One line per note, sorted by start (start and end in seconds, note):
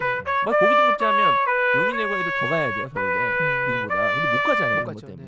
0.00 0.24 B4
0.25 0.50 C#5
0.51 0.99 D5
0.99 1.46 C#5
1.46 1.92 B4
1.92 2.89 C#5
2.95 3.89 B4
3.89 4.86 D5